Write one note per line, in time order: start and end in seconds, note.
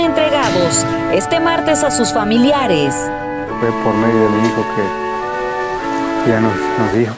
0.00 1.17 C#4
0.00 1.18 E4
0.00 2.33 A4
0.00 1.15 E5
1.17 2.32 D4
1.17 3.46 D4
1.17 2.32 F#5
2.33 3.48 B3
2.33 3.48 B4
2.33 3.48 G#5
3.46 5.20 A3
3.46 4.62 E4
3.46 5.20 C#5
3.46 6.94 A5
4.63 5.78 F#4
5.20 5.76 B3
5.20 5.77 D5
5.76 6.34 C#4
5.76 6.36 E4
5.76 6.94 A4
6.36 6.93 D4
6.36 6.94 F#4